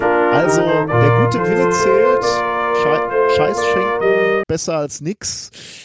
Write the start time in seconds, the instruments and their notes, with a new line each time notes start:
0.00 tuba A#3, trombone D4, horn F4, trumpet A#4
0.42 tuba D#3, trombone D#4, horn G4
0.66 horn A4, trumpet C5
0.87 tuba A#2, trombone F4, horn A#4, trumpet D5
1.32 tuba F3, horn A4, trumpet C5
1.77 tuba A3, horn C5
2.20 tuba A#3, horn A#4, trumpet D5
3.09 tuba A3, trumpet C5, horn C5
3.54 tuba A#3, horn A#4, trumpet D5
3.99 tuba G3, trombone G4, trumpet D#5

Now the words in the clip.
Also der gute Wille zählt, Schei Scheiß schenken besser als nix,